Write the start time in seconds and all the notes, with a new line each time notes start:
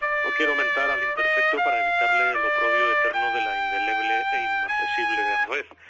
0.01 D5
1.16 D#5
1.57 F5
2.34 D5
3.13 G5
4.68 G#5